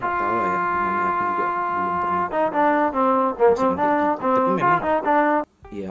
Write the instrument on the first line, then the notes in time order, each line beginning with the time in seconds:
trombone
0.01 F4
2.31 D#4
2.52 D4
2.92 C4
3.38 A#3
3.56 C4
3.76 D4
4.20 C4
4.60 F4
4.82 D#4
5.04 D4